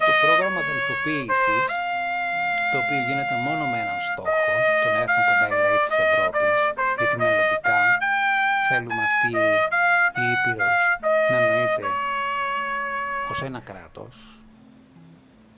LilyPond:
\new Staff \with { instrumentName = "trumpet" } { \time 4/4 \tempo 4 = 142 dis''4 cis''2 c''4 | f''1~ | f''2 dis''2 | f''4 d''4 dis''4 d''4 |
c''8 d''8 dis''4 f''4 g''4~ | g''4 gis''4 dis''4 f''4 | fis''4 f''4 dis''2 | cis''1 | }